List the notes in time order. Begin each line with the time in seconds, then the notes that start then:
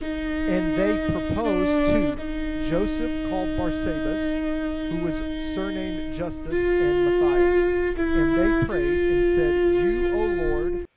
0.01 D#4
1.43 D4
2.18 D#4
6.51 F4
7.96 E4
8.70 F4